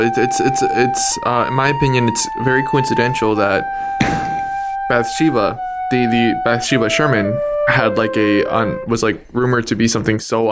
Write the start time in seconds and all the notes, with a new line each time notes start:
0.00 G5
1.10 A#5
2.21 A5
3.33 G5
5.54 F#5
6.68 E5
7.23 D5
7.78 C5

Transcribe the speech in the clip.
It's it's it's it's uh, in my opinion, it's very coincidental that Bathsheba, the the Bathsheba Sherman, had like a un, was like rumored to be something so